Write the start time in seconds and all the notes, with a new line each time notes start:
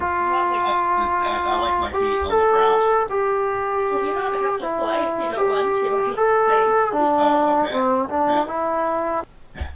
0.00 F4
1.93 G4
2.29 A4
3.09 G4
4.61 E4
5.36 G4
6.16 A4
6.92 D4
7.70 C4
8.09 D4
8.47 E4